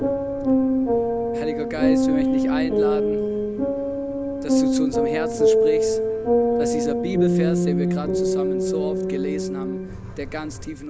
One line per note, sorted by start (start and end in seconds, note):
0.00 0.44 C#4
0.44 0.86 C4
0.86 1.75 A#3
1.80 2.69 C4
2.69 3.58 G#3
3.58 4.47 C#4
4.47 4.92 C4
4.93 5.37 A#3
5.37 6.25 A3
6.25 7.13 A#3
7.13 8.03 F3
8.06 9.85 F#3